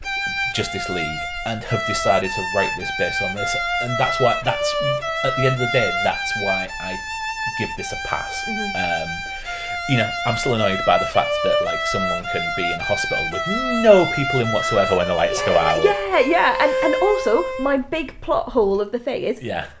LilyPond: \new Staff \with { instrumentName = "violin" } { \time 4/4 \tempo 4 = 108 g''4 f''2 e''4 | a''4 g''4 f''4 e''4 | d''4 e''4 f''4 g''4 | a''2 g''2~ |
g''4 f''2 e''4 | d''4 e''4 f''4 g''4 | e''4 f''4 e''4 d''4~ | d''4 c''2. | }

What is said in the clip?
Justice League and have decided to write this based on this, and that's why that's at the end of the day that's why I give this a pass. Um, you know, I'm still annoyed by the fact that like someone can be in a hospital with no people in whatsoever when the lights go out. yeah yeah and and also my big plot hole of the thing is Yeah.